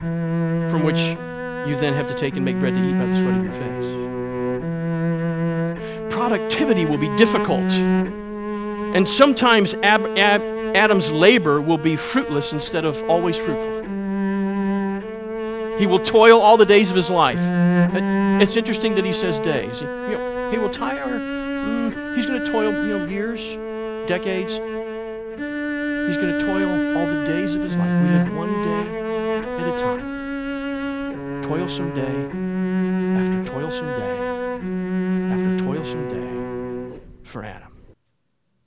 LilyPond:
\new Staff \with { instrumentName = "cello" } { \time 4/4 \tempo 4 = 52 e4 b4 fis4 b,4 | e4 a4 gis8 fis8 gis4 | a2 ais4 a4 | g4 a4 ais4 f8 g8 |
a4 b4 cis'4 d'4 | a2 d'2 | f8 gis8 a8 b8 cis'4 cis4 | fis4 b4 fis4 b,4 | }